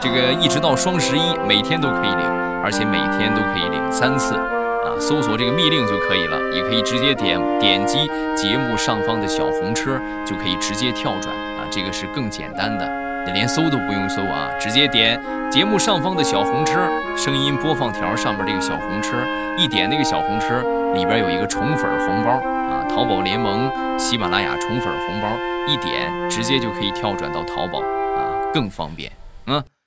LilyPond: <<
  \new Staff \with { instrumentName = "flute" } { \time 4/4 \tempo 4 = 67 f'4 g'4 a'4 ais'4 | c''4 d''2 dis''4 | f''4 g''2 gis''4~ | gis''2 f''2~ |
f''4 gis''4 g''4 gis''4~ | gis''2 g''4 f''4 | g''2. a''4~ | a''2. g''4 | }
  \new Staff \with { instrumentName = "oboe" } { \time 4/4 c'2 f'4 g'4~ | g'8 f'4 ais'8 d''4. c''8 | ais'2. c''4~ | c''2 gis'2~ |
gis'2 cis''2 | c''8 ais'8 c''4 ais'4. gis'8 | g'4 c''2.~ | c''1 | }
  \new Staff \with { instrumentName = "clarinet" } { \time 4/4 a4 c'2 d'4 | c'4 ais8 d'8 g'8 gis'8 g'4 | f'4 dis'2.~ | dis'2 cis'2~ |
cis'4 dis'4 cis'8 dis'8 f'4 | dis'8 cis'8 dis'2 cis'4 | d'4 e'8 f'8 g'8 e'8 f'4~ | f'2. g'4 | }
  \new Staff \with { instrumentName = "bassoon" } { \time 4/4 f4 e4 f4 g4 | a4 ais4 b4 c'4 | d'4 dis'4 dis4 gis4~ | gis2 cis2 |
cis'4 c'4 ais4 gis4~ | gis2 dis'4 ais4 | b4 c'8 d'8 e'8 c'8 f'4~ | f'4 f4 f'4 e'4 | }
>>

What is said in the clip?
这个一直到双十一，每天都可以领，而且每天都可以领三次。啊，搜索这个密令就可以了，也可以直接点点击节目上方的小红车，就可以直接跳转啊，这个是更简单的，你连搜都不用搜啊，直接点节目上方的小红车，声音播放条上面这个小红车，一点那个小红车里边有一个宠粉红包啊，淘宝联盟喜马拉雅宠粉红包，一点直接就可以跳转到淘宝啊，更方便。嗯，